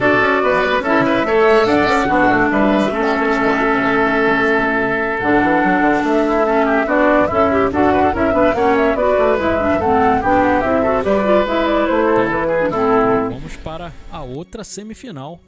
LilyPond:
<<
  \new Staff \with { instrumentName = "flute" } { \time 4/4 \tempo 4 = 144 d''2 e''2 | fis''2 e''2~ | e''1~ | e''8 fis''2 e''4.~ |
e''8 d''4 e''4 fis''4 e''8~ | e''8 fis''8 e''8 d''4 e''4 fis''8~ | fis''8 g''8 fis''8 e''4 d''4 e''8 | d''8 c''4 b'4 a'4. | }
  \new Staff \with { instrumentName = "oboe" } { \time 4/4 a'4 b'4 a'8 b'8 cis''4 | d''4 fis'4 b'4 a'4~ | a'1~ | a'2. e'8 a'8 |
g'8 fis'4 e'4 a'8 b'16 a'16 ais'8 | b'8 cis''4 b'2 a'8~ | a'8 g'4. a'8 b'4.~ | b'4 a'4 gis'8 e'4. | }
  \new Staff \with { instrumentName = "clarinet" } { \time 4/4 fis'2 e'4 a'4~ | a'4 d'2 cis'4~ | cis'1~ | cis'8 d'2. cis'8~ |
cis'8 d'4 a'8 g'8 fis'4 e'8 | d'8 cis'4 fis'4 e'8 d'8 c'8~ | c'8 d'4 e'8 fis'8 g'8 f'8 e'8~ | e'2~ e'16 d'16 c'4. | }
  \new Staff \with { instrumentName = "bassoon" } { \time 4/4 d'8 cis'8 b4 cis'4 a4 | d'8 cis'8 b8 a8 g4 a4~ | a1~ | a8 d8 e8 fis8 d8 a4.~ |
a8 b4 cis'4 d'4 cis'8 | b8 ais4 b8 a8 gis8. e16 a8~ | a8 b4 c'4 g4 gis8~ | gis8 a4 e4 a,4. | }
>>